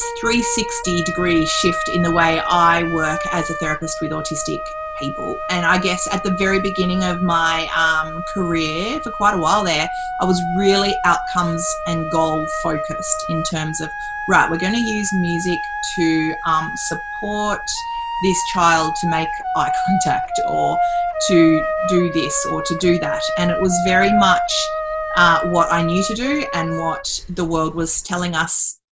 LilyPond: \new Staff \with { instrumentName = "flute" } { \time 4/4 \tempo 4 = 71 ais'4 dis''2 d''4~ | d''8 dis''2.~ dis''8~ | dis''2.~ dis''8 fis''8~ | fis''4. dis''2~ dis''8 |
gis''1~ | gis''4 ais''4 gis''4 fis''4 | f''4 dis''4 cis''4 dis''4 | f''4 dis''2 cis''4 | }